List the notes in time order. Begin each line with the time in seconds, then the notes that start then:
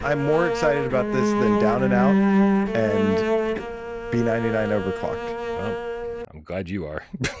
0.00 A#3
0.92 G#3
1.77 G3
2.66 A3
3.58 A#3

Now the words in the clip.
I'm more excited about this than Down and Out and B99 overclocked. well. I'm glad you are.